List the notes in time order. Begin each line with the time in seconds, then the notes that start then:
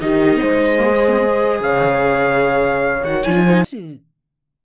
0.00 D#3 D#4 G4 D#5
0.40 G#3 C5
0.81 G#4
1.59 C#3 C#5 F5
3.03 D#3 F#4 F#5
3.23 F3 F4 G#5
3.45 D#4 C5